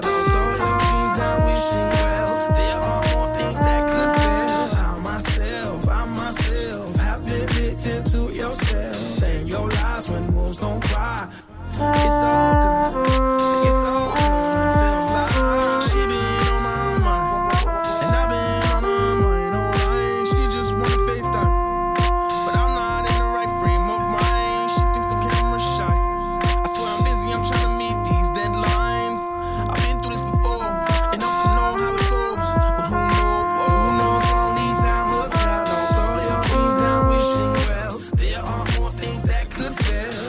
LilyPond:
\new Staff \with { instrumentName = "trombone" } { \time 4/4 \tempo 4 = 51 g'8 f'8 dis'2 d'4 | dis'1~ | dis'2 d'4 c'4 | d'4 c'8 g'4 f'8 e'4 |
g'2 f'2~ | f'1~ | f'2 e'8 f'8 g'8 e'8 | f'2 e'4 c'4 | }